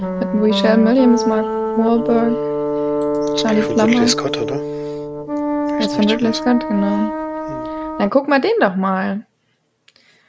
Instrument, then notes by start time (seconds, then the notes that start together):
bassoon
0.00 F#3
0.47 G3
0.95 A3
1.93 D3
5.25 D4
6.20 D#4